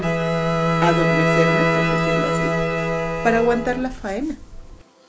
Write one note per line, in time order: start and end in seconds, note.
0.00 3.79 E3
0.00 3.81 G#4
0.00 3.81 B4
0.00 3.80 E5